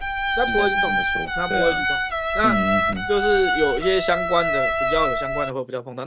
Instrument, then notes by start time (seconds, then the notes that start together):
violin
0.00 G5
1.26 F#5
2.10 E5
2.95 F#5
3.81 E5